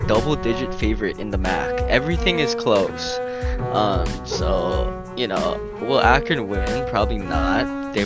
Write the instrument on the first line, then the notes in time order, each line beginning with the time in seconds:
double bass
0.02 F#3
1.45 B3
2.15 A#3
2.88 B3
3.59 B2
4.35 F#3
5.42 G#3
5.78 A#3
6.49 B3
7.24 C#4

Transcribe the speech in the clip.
double-digit favorite in the MAC. Everything is close. Um, so you know, will Akron win? Probably not. They